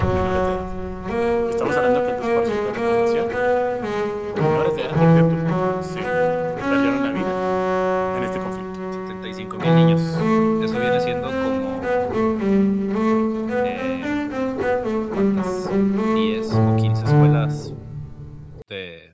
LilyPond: \new Staff \with { instrumentName = "double bass" } { \time 4/4 \tempo 4 = 109 fis2 ais4 b4 | ais8 gis8 ais4 b4 gis4 | dis4 e4 fis4 b4 | cis'4 fis2.~ |
fis4. e4 a4 b8~ | b8 c'4 b8 a8 g4 a8~ | a8 b8 c'8 d'8 c'8 b8 a8 g8 | fis8 g8 a4 a,4 d4 | }